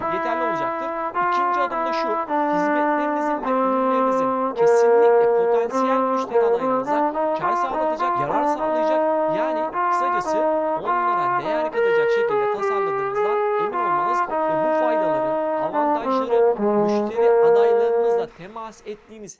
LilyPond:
\new Staff \with { instrumentName = "trombone" } { \time 4/4 \tempo 4 = 105 e'2 f'4 e'4 | d'2 c'2 | ais2 c'4 ais8 c'8 | d'8 dis'8 f'8 dis'8 f'8 d'8 dis'4~ |
dis'4 f'4 dis'4 f'4 | dis'8 ais'4 gis'8 g'4 gis'4 | f'4 dis'2~ dis'8 d'8 | c'8 ais8 gis4 ais2 | }